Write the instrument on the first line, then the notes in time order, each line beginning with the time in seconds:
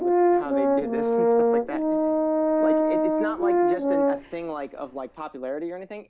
horn
0.00 F4
0.43 C#4
0.81 A#3
1.69 D#4
3.38 F4
3.77 C#4